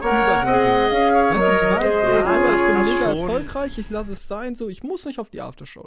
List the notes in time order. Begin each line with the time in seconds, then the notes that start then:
0.00 A#3 A#4 C#5 F#5
0.44 C4 G#4 D#5
0.89 C#4 F5
1.12 C#5
1.35 F#3 A#4 D#5
1.80 G#3 G#4 C5
2.02 F#4
2.22 C#3 F4 G#4 C#5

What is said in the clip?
über den Dingen. Weißt du, die weiß, ey, Ja, Bruder, das- ich bin mega schon. erfolgreich, ich lasse es sein, so, ich muss nicht auf die Aftershow.